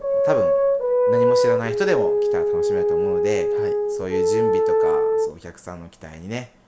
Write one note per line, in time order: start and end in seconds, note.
0.00 0.79 C#5
0.79 1.61 B4
1.63 4.08 G#4
4.08 5.31 A4